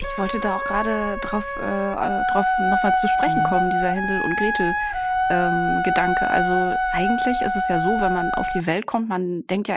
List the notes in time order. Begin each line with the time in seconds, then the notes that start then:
0.01 C#5
1.97 F#5
3.93 G#5
4.92 F#5